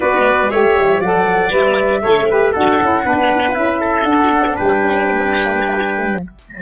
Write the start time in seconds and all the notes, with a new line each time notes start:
0.00 B3 F#4 B4 D5
0.50 A3 G4 C#5 E5
0.76 G3
0.99 F#3 A4 D5 F#5
1.50 G3 B4 E5
2.00 A3 A4 C#5
2.30 G4 B4
2.52 D4 F#4 A4 F#5
2.81 C#4 E4
3.04 B3 D4 B4
3.54 C#4 E4 E5
3.80 A4
4.04 D4 F#5
4.56 G3 B4 G5